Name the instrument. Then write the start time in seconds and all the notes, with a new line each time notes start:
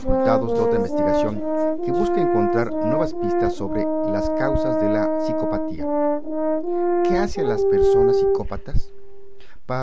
horn
0.00 C4
0.44 A#3
0.87 D4
1.33 D#4
1.77 F4
2.66 D#4
3.11 F4
3.57 D#4
5.78 D4
6.24 D#4
6.62 F4
7.35 G4
7.43 G#4
7.54 G4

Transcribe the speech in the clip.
resultados de otra investigación que busca encontrar nuevas pistas sobre las causas de la psicopatía. ¿Qué hace a las personas psicópatas? Para